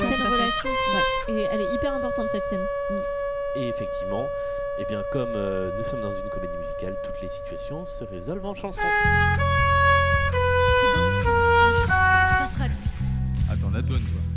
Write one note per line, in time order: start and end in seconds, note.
0.00 0.62 D#5
0.64 1.24 C5
1.24 8.74 C#5
8.77 9.38 G#4
9.38 10.32 C#5
10.32 11.24 B4
11.24 11.87 A#4
11.88 12.50 F#4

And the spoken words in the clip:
certaines entre relations Ouais. et elle est hyper importante cette scène Et effectivement, eh bien, comme euh, nous sommes dans une comédie musicale, toutes les situations se résolvent en chanson. Eh ben on s'en fiche. Il se passera. Attends, la bonne, toi.